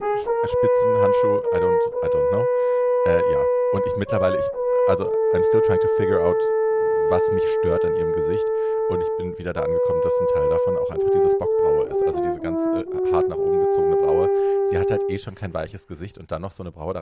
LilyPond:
\new Staff \with { instrumentName = "horn" } { \time 4/4 \tempo 4 = 126 gis'8 ais'8 b'2 ais'4 | b'1~ | b'8 cis''4 b'4 a'4.~ | a'1~ |
a'1 | b'2. g'4 | a'4 g'8 f'8 e'4 fis'4 | g'1 | }